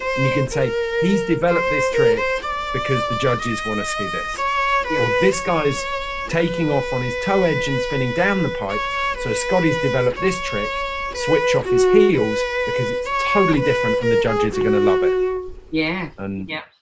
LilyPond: \new Staff \with { instrumentName = "viola" } { \time 4/4 \tempo 4 = 124 c''4 ais'2 c''4 | ais'8 c''8 d''2 dis''4~ | dis''4 cis''4 b'4 cis''4~ | cis''4 b'2.~ |
b'2 cis''4 b'4~ | b'4 cis''2 b'4 | fis'4 b'2 cis''4 | b'4 ais'8 gis'8 fis'2 | }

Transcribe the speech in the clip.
And you yeah. can say, he's developed this trick because the judges want to see this. Yeah. Or this guy's taking off on his toe edge and spinning down the pipe. So Scotty's developed this trick, switch off his heels because it's totally different and the judges are going to love it. Yeah. And yeah.